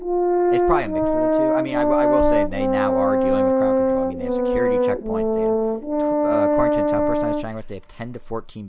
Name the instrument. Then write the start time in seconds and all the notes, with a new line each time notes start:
horn
0.00 F4
0.82 D#4
1.66 D4
2.49 C4
4.17 B3
5.00 A3
5.81 D4